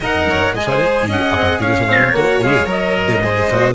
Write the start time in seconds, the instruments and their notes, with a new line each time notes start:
0.00 bassoon D#4, cello A#4, violin D#5, trumpet F#5
0.29 violin C#5
0.53 bassoon G#3, cello G#4, violin D#5, trumpet G#5
0.66 violin C5
1.06 bassoon C#4, violin D#5, trumpet F#5
1.34 bassoon C4
1.59 bassoon C#4, violin C#5, trumpet F5
1.87 bassoon C4
2.12 bassoon A#3, cello F#4, trumpet F#5
2.41 bassoon G#3, cello G#4, trumpet F5
2.65 bassoon F#3, cello A#4, trumpet D#5
3.22 bassoon G#3, cello G#4, violin C5
3.50 cello F#4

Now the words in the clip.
organizada por Sare, y a partir de ese momento, oye, demonizada,